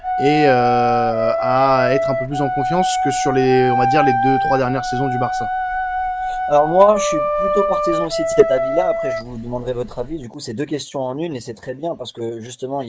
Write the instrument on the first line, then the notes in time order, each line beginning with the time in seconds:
flute
0.00 F#5
1.11 E5
2.30 F#5
3.45 G5
4.61 F#5
6.91 D5
8.09 E5